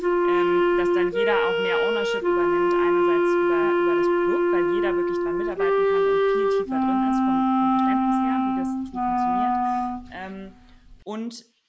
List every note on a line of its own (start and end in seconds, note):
0.00 1.11 F4
1.12 2.22 A#4
2.22 5.55 F4
5.56 6.65 G4
6.65 8.87 C4
8.91 10.03 B3